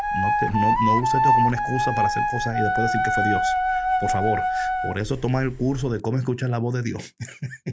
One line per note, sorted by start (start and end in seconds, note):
0.00 0.50 G#5
0.53 0.75 A5
0.75 1.00 B5
1.02 1.51 A5
1.54 2.51 G#5
2.51 4.99 F#5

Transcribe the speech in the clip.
No, te, no, no use esto como una excusa para hacer cosas y después decir que fue Dios. Por favor. Por eso toma el curso de cómo escuchar la voz de Dios.